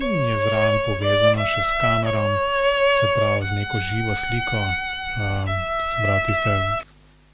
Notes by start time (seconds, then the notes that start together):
0.00 C#5
1.01 D5
1.37 E5
2.05 C#5
3.41 F#5
5.46 E5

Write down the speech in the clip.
je zraven povezano še s kamerom, se pravi z neko živo sliko, um, se pravi tiste